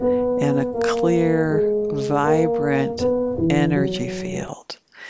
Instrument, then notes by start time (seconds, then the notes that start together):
tuba
0.00 B3
0.74 A#3
1.49 G#3
2.24 A#3
2.99 B3
3.38 E3
3.74 F#3